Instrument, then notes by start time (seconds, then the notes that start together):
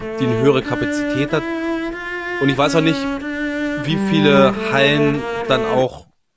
cello
0.00 A3
0.64 D4
1.28 E4
1.92 F4
2.57 C#4
3.21 D4
3.89 G3
4.54 A3
5.14 A#3
5.45 A3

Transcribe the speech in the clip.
die eine höhere Kapazität hat. Und ich weiß auch nicht, wie viele Hallen dann auch